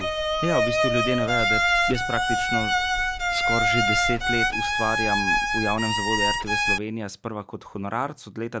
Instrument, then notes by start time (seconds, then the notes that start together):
violin
0.00 D#5
1.27 F5
1.94 F#5
3.19 F5
4.20 F#5
4.52 G#5
5.77 A#5
6.47 G#5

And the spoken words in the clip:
No. Ja, v bistvu ljudje ne vejo, da jaz praktično skoraj že deset let ustvarjam v javnem zavodu RTV Slovenija, sprva kot honorarc, od leta